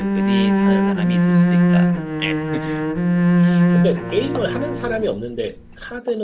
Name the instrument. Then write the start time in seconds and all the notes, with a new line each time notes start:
cello
0.00 G3
0.95 F3
1.96 D#3
2.95 F3
4.00 A#2